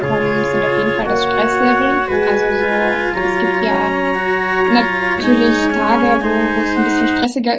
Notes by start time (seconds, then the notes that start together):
0.00 C#3 F4 G#4 C#5
1.04 A#3 F#4 C#5 F#5
2.07 G#3 B4 G#5
2.60 F4
3.13 F#3 C#5 A#5
3.62 C#4
4.14 F#4
4.68 F4
5.19 G#3 D#4 G#5
5.71 C#4
6.20 D#4 C5
6.75 F#5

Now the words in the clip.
kommen, sind auf jeden Fall das Stresslevel. Also so, es gibt ja natürlich Tage, wo es ein bisschen stressiger